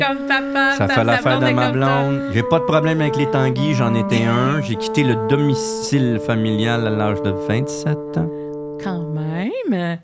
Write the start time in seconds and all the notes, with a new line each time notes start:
0.00 C#4
1.20 D4
1.76 C#4
2.37 B3
2.95 A3
3.54 G3
4.71 A3
5.91 D3